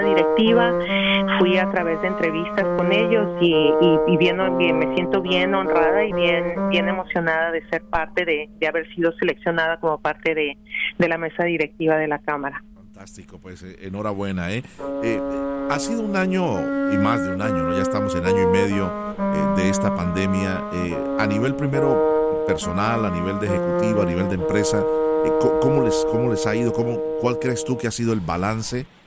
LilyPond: \new Staff \with { instrumentName = "bassoon" } { \time 4/4 \tempo 4 = 69 dis8 f8 g4 gis4 f4 | dis4 c4 cis8 dis8 f8 g8 | gis1~ | gis1~ |
gis4 cis2 cis'4 | c'4 ais8 gis8 g4 gis4 | cis4 dis4 gis4 f4 | dis1 | }